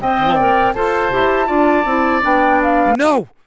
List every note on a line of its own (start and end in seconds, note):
0.00 0.74 C4
0.00 0.39 C5
0.00 0.35 D#5
0.00 0.73 G5
0.35 0.74 A#4
0.35 0.72 D5
0.73 1.12 F4
0.73 1.11 A4
0.73 1.46 C5
0.73 2.21 A5
1.11 1.49 E4
1.11 1.46 G4
1.46 1.84 D4
1.46 1.83 F4
1.46 2.94 D5
1.84 2.21 C4
1.84 2.21 E4
2.21 2.95 B3
2.21 2.95 D4
2.21 2.62 G5
2.62 2.95 F5